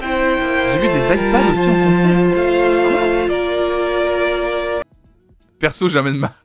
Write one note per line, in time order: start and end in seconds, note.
0.00 0.38 C4
0.00 0.78 E4
0.00 1.15 C5
0.00 0.78 G5
0.40 0.78 A#3
0.78 1.15 A3
0.78 4.82 F4
0.78 2.35 A5
1.15 1.54 G3
1.15 1.53 A#4
1.54 2.31 F3
1.54 3.29 C5
2.34 3.27 A3
2.34 3.29 F5
3.27 4.81 A#3
3.27 4.82 A#4
3.27 4.82 D5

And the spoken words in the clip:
J'ai vu des iPads aussi en concert. Quoi? Perso, j'amène ma...